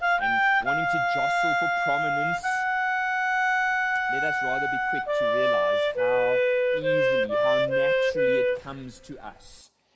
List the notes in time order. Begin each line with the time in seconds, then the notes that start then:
0.00 F5
0.19 G5
0.64 F5
2.42 F#5
5.06 D5
5.94 B4
6.82 C5
7.28 D5
7.68 C5
8.14 B4